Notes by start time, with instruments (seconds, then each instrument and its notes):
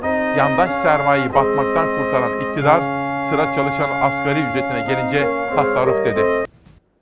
0.00 tuba C4, trombone D#4, horn G#4, trumpet D#5
0.64 trombone C#4, tuba C#4, trumpet F5
1.31 tuba G#3, trombone C4, trumpet D#5
2.59 tuba C#3, trombone C#4, trumpet F5
4.53 tuba C#4
4.85 tuba C4, trombone D#4
5.15 tuba A#3, trombone C#4, horn C#5
5.48 tuba G#3, trombone C4
5.81 tuba G3, trombone A#3, trumpet D#5
6.13 tuba A3, trombone C4, horn C5